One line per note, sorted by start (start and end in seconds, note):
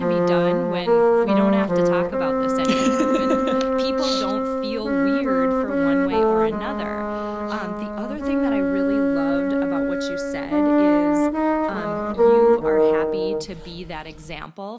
0.00 0.84 F3
0.85 1.25 A#3
1.25 1.67 G3
1.67 2.09 F3
2.10 4.83 C4
4.83 5.24 C#4
5.24 5.65 C4
5.67 6.09 C#4
6.10 6.49 A3
6.49 8.17 G#3
8.17 10.48 C#4
10.49 11.32 D4
11.32 11.72 D#4
11.72 12.14 G#3
12.16 12.58 A#3
12.60 13.43 D#3